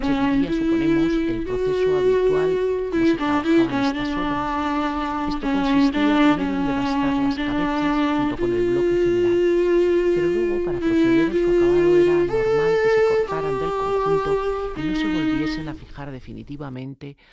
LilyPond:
\new Staff \with { instrumentName = "viola" } { \time 4/4 \tempo 4 = 122 cis'4 e'2 fis'4~ | fis'2 e'8 d'8 e'8 cis'8 | d'2. cis'4 | d'4 cis'2 d'4~ |
d'4 f'2.~ | f'2 e'4 f'4~ | f'4 a'2 g'4~ | g'2 dis'2 | }